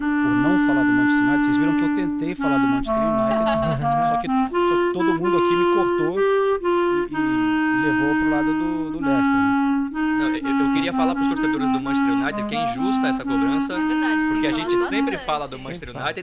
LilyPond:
\new Staff \with { instrumentName = "clarinet" } { \time 4/4 \tempo 4 = 127 d'1~ | d'4 cis'4 a2 | ais4 c'8 f'4 e'8 f'4~ | f'4 g'4 f'4 dis'4~ |
dis'2. cis'4~ | cis'4 dis'4 cis'4 c'8 cis'8 | dis'8 c'8 cis'4 gis8 ais8 c'4 | cis'4 dis'2 f'8 cis'8 | }